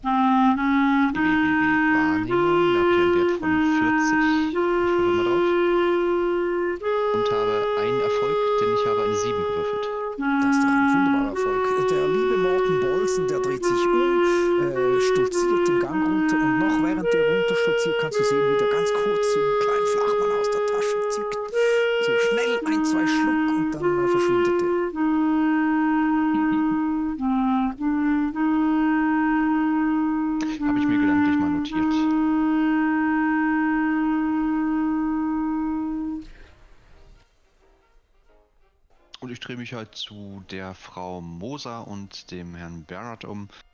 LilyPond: \new Staff \with { instrumentName = "clarinet" } { \time 4/4 \tempo 4 = 53 c'8 cis'8 dis'4 f'4 dis'4 | f'2 gis'2~ | gis'4 cis'4 fis'2 | f'4 fis'8 f'8 dis'4 ais'4 |
gis'2. ais'4 | dis'4 f'4 dis'2 | c'8 d'8 dis'2 d'4 | dis'1 | }